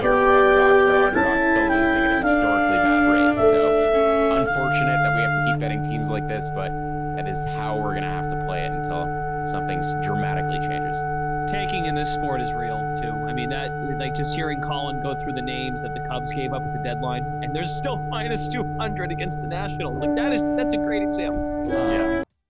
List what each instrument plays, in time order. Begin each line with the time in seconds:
0.00 tuba B3, viola G4, flute D5, clarinet G5
1.12 tuba C#4, viola E4, flute A4, clarinet A5
1.68 clarinet G5
2.21 tuba D4, viola D4, clarinet F5
3.35 tuba A3, clarinet E5
3.92 viola C#4
4.44 tuba D3, viola D4, clarinet F5
5.58 clarinet F#5
19.99 tuba D4
21.69 tuba C#4, viola E4